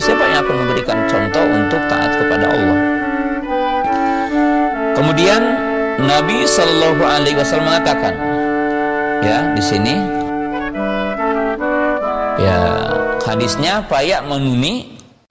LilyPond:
<<
  \new Staff \with { instrumentName = "flute" } { \time 4/4 \tempo 4 = 140 d''2 e''4 fis''4~ | fis''1 | g''2 fis''4 e''4~ | e''2 d''2~ |
d''4 e''2 fis''4~ | fis''1~ | fis''4 e''2 d''4~ | d''4 cis''4 b'2 | }
  \new Staff \with { instrumentName = "oboe" } { \time 4/4 a'4 b'4 a'2~ | a'1 | b'4 a'2.~ | a'1~ |
a'1~ | a'1~ | a'8 b'16 cis''16 b'4 a'8 g'8 fis'4 | e'2 fis'4 e'4 | }
  \new Staff \with { instrumentName = "clarinet" } { \time 4/4 fis'2 e'4 d'4~ | d'1~ | d'4 e'4 d'4 cis'4~ | cis'2 fis'2~ |
fis'4 cis'2 d'4~ | d'1~ | d'2 cis'4 d'4 | b4 a2 gis4 | }
  \new Staff \with { instrumentName = "bassoon" } { \time 4/4 d'8 cis'8 b4 cis'4 d'4 | d2 d'4 cis'4 | b4 cis'4 d'4 a4~ | a2 d2 |
d'4 a2 d4~ | d1~ | d4 g4 a4 b4 | gis4 a4 dis4 e4 | }
>>